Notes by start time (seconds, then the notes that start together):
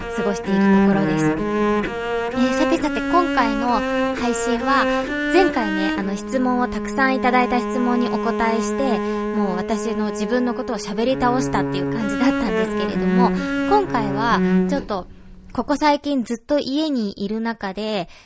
0.00 A#3
0.46 G3
0.92 D#3
1.37 G#3
1.86 A#3
2.32 C4
2.80 C#4
3.69 C4
4.19 A#3
4.60 C4
5.07 D4
5.53 D#4
6.01 G#3
11.10 C#3
12.00 C#4
12.46 A3
12.67 G#3
12.94 F#3
13.37 C#4
13.84 C#3
14.30 F#3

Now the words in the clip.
過ごしているところです。えー、さてさて、今回の配信は、前回ね、あの質問をたくさんいただいた質問にお答えして、もう私の自分のことを喋り倒したっていう感じだったんですけれども、今回はちょっと、ここ最近ずっと家にいる中で、